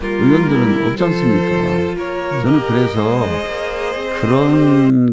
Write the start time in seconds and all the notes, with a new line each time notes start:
0.00 G3 A#3 F4 A#4
0.50 E4
0.97 F3 F4 A4 C5
1.95 A#3 A#4 C#5
2.45 G4 D#5
2.95 G#3 G#4 C5
3.45 A#3
3.94 C4
4.42 G4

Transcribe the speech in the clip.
의원들은 없지 않습니까? 음. 저는 그래서 그런